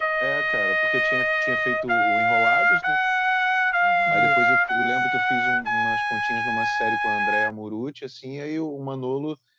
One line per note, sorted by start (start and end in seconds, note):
0.00 1.85 D#5
1.88 2.82 F5
2.82 3.72 F#5
3.72 4.66 F5
4.68 5.62 F#5
5.65 7.50 G#5